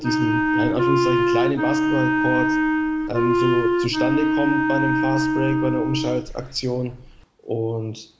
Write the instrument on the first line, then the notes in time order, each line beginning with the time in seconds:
clarinet
0.00 D#4
0.75 F4
1.53 D#4
3.12 F4
3.90 D#4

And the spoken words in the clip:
diesem, in Anführungszeichen, kleinen Basketballcourt ähm, so zustande kommt bei einem Fastbreak, bei einer Umschaltaktion. Und